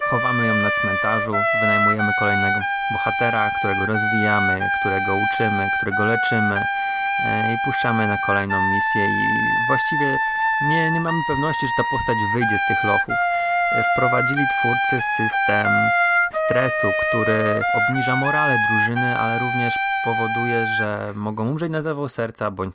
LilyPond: \new Staff \with { instrumentName = "trumpet" } { \time 4/4 \tempo 4 = 92 d''2 e''4 fis''4 | g''2 fis''4 g''4~ | g''4 fis''4 g''2~ | g''4 a''2.~ |
a''4 ais''2 g''4 | f''2 g''4 gis''8 g''8 | f''4 dis''2 f''8 fis''8 | gis''4 g''2. | }